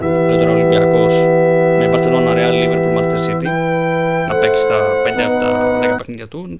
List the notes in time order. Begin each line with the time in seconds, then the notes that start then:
0.00 E3 B3 G4 E5
3.44 E4 B4 G5
4.28 A3 C5 F#5
5.14 B3 D#4 B4